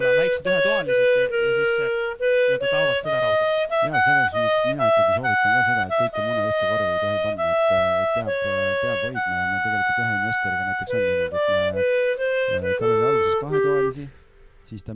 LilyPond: \new Staff \with { instrumentName = "clarinet" } { \time 4/4 \tempo 4 = 138 b'4 cis''4 b'4 ais'4~ | ais'4 b'4 cis''4 dis''4~ | dis''8 e''8 fis''4 dis''4 e''4 | fis''4. e''8 dis''2~ |
dis''4 e''2 cis''4~ | cis''4 fis''2.~ | fis''4 b'4 d''4 b'4 | c''4 b'8 a'4. g'4 | }